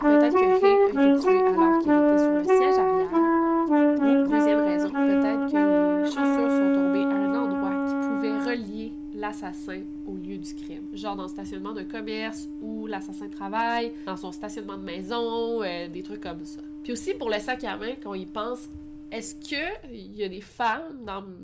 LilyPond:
\new Staff \with { instrumentName = "saxophone" } { \time 4/4 \tempo 4 = 98 d'8 fis'8 g'8 cis'8 fis'8 e'8 d'4 | fis'4 e'4 d'8 cis'8 d'4 | cis'4 d'4 cis'2~ | cis'2 d'2~ |
d'1~ | d'1~ | d'1~ | d'1 | }